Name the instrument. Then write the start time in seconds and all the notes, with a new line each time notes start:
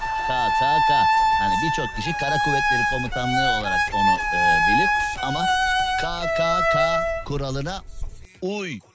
violin
0.00 A5
2.04 G#5
3.11 F#5
3.63 G#5
3.91 A5
4.18 G#5
5.16 F#5
6.21 E5